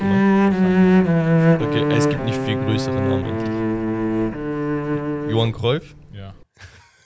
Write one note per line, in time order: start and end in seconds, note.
0.00 0.52 G3
0.52 1.05 F#3
1.05 1.60 E3
1.60 2.14 D3
2.17 3.22 C3
3.22 4.31 A2
4.32 5.41 D3